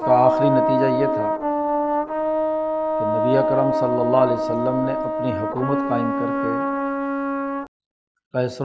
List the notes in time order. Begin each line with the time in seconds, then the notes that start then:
0.00 D#4
1.40 D4
2.06 D#4
5.59 C#4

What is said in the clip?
کا آخری نتیجہ یہ تھا کہ نبی اکرم صلی اللہ علیہ وسلم نے اپنی حکومت قائم کر کے کیسر